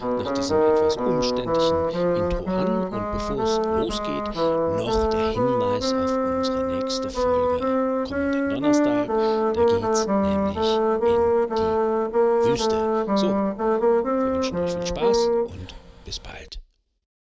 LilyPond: \new Staff \with { instrumentName = "bassoon" } { \time 4/4 \tempo 4 = 124 b,8 cis8 dis4 b,4 e4 | f4 fis4 gis4 a4 | gis4 e4 a4 b4 | c'2~ c'8. b4 c'16~ |
c'8. cis'4 d'4 a4 ais16~ | ais16 a8 g4 a4 ais4 a16~ | a4 ais4 a4 g4 | a8 ais8 c'4 f4 ais4 | }